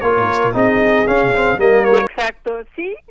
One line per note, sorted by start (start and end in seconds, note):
0.00 0.54 A#3
0.00 0.53 F4
0.00 0.53 A#4
0.00 0.52 C#5
0.53 1.06 C4
0.53 1.05 D#4
0.53 1.57 G#4
0.53 1.07 D#5
1.07 1.57 C#4
1.07 1.33 C#4
1.07 1.59 F5
1.34 1.57 C4
1.57 2.07 G3
1.57 2.07 A#3
1.57 2.07 A#4
1.57 1.84 D#5
1.84 2.07 C#5